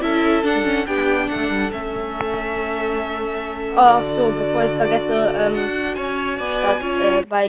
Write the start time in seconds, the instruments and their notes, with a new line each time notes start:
0.00 cello C#4, viola E4, violin A4 E5
0.43 viola D4, cello D4, violin F#5
0.63 viola C#4
0.86 cello B3, viola D4, violin G4 G5
1.28 cello A3, violin A4 F#5
1.49 cello G3
1.71 cello A3, viola C#4, violin E5
3.84 cello D3, viola F#4, violin D5
5.53 cello D4, violin F#5
5.94 cello C#4, violin C#5 G#5
6.37 cello B3, violin D5
6.80 cello C#4, viola F4, violin C#5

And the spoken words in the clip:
finde ich halt ziemlich kacke. Ach so, bevor ich es vergesse, ähm, statt äh, bei